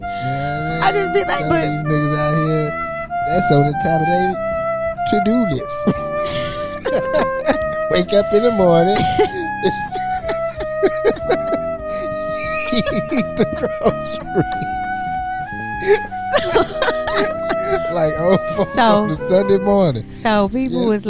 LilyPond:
\new Staff \with { instrumentName = "flute" } { \time 4/4 \tempo 4 = 97 f''2. d''4 | e''4 f''4 g''4 e''4 | f''8 e''8 d''2 c''4 | dis''4 e''4 fis''4 gis''4 |
fis''8 e''8 dis''4 e''4 dis''4~ | dis''2. fis''4~ | fis''4 gis''4 fis''8 e''8 dis''4 | e''4 dis''4 cis''4 b'4 | }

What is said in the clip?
You know what I mean? I just be like, Some but- these niggas out here, that's on the top of their to do list. Wake up in the morning, eat the groceries. like oh, So- the Sunday morning. So people Yes, was sir.